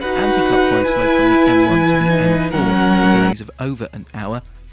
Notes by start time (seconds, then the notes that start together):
0.00 D#4 F#4 B4 F#5
0.83 E4 G#5
1.68 E3
2.09 D#4
2.49 F#3 C#4 A#4 F#5